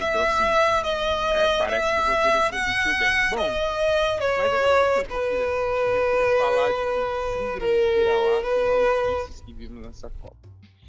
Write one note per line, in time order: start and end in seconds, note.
0.00 0.83 E5
0.83 1.67 D#5
1.68 2.52 E5
2.52 3.36 F#5
3.37 4.20 D#5
4.20 5.04 C#5
5.09 7.59 B4
7.59 8.43 A#4
8.43 9.28 B4